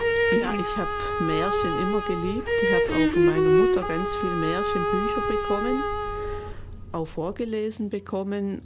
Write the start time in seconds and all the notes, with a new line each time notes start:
0.00 A#4
0.44 G#4
2.46 A#4
2.89 D#4
3.13 F4
3.33 F#4
3.80 G#4